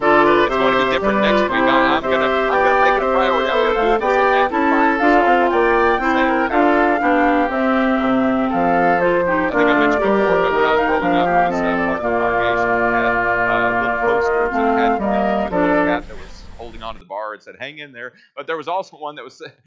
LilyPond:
<<
  \new Staff \with { instrumentName = "flute" } { \time 4/4 \tempo 4 = 120 d''4 e''4 d''4 c''4 | e''4 g''4 e''4. f''8 | g''4 a''4 f''4 g''4~ | g''4 f''2 e''4~ |
e''4 f''4 c''4 d''4~ | d''4 dis''8 f''16 g''16 f''4 dis''8 d''8~ | d''1~ | d''8 dis''8 f''4 dis''4 d''4 | }
  \new Staff \with { instrumentName = "oboe" } { \time 4/4 a'8 b'8 c''4 b'4 g'4 | c''4 d''4 c''2 | d''4 a'2 d''4 | c''8 ais'8 a'4 g'2~ |
g'4 a'4. g'8 f'4 | ais'2~ ais'8 g'8 a'4 | f'1~ | f'2 ais'4 a'4 | }
  \new Staff \with { instrumentName = "clarinet" } { \time 4/4 f'4 g'4. f'8 e'4 | g'2. a'4 | g'4 e'4 f'2 | e'4 f'4 d'4 c'4~ |
c'2 f'8 dis'8 d'4 | g'4. dis'8 d'8 ais8 c'4 | ais1~ | ais4 c'4 ais4 d'4 | }
  \new Staff \with { instrumentName = "bassoon" } { \time 4/4 d4 c4 g4 c4 | c'4 b4 c'4 b8 a8 | b4 cis'4 d'8 c'8 ais4 | c'4 d'4 b4 c'4 |
c4 f2 ais8 a8 | g8 f8 dis4 f2 | ais,1 | ais4 a4 g4 f4 | }
>>